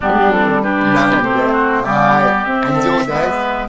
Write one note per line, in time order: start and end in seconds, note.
0.00 1.22 G3
0.00 0.32 B3
0.00 0.61 D4
0.00 0.31 G4
0.31 0.62 C4
0.31 0.62 A4
0.62 1.23 D4
0.62 1.52 G4
0.62 1.23 B4
1.22 1.83 A3
1.22 1.84 C4
1.22 1.84 C5
1.52 1.83 F#4
1.84 2.45 G3
1.84 2.46 B3
1.84 2.73 G4
1.84 2.44 D5
2.44 3.06 C4
2.44 3.07 C4
2.44 3.67 E5
2.73 3.03 A4
3.07 3.68 G#3
3.07 3.68 B3
3.07 3.68 B4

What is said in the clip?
うん。なんで、はい。以上です。